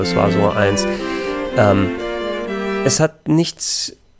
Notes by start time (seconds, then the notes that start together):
0.00 F3 C4 A4 F5
0.25 E5
0.48 G3 G4 B4 D5
0.76 F4
0.97 C4 E4 G4 C5
1.21 A#3 D4
1.49 A3 C4 F4
1.97 A#3 D5
2.20 G#3
2.46 G3 G4 E5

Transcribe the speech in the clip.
es war so eins, ähm, es hat nichts